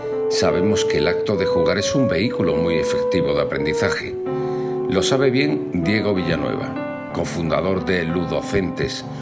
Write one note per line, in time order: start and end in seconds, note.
0.00 1.32 A4
1.32 1.76 B4
1.76 2.20 C#5
2.22 3.55 B4
3.55 3.99 A#4
4.00 5.76 F#4
5.76 5.96 E4
5.96 6.18 D#4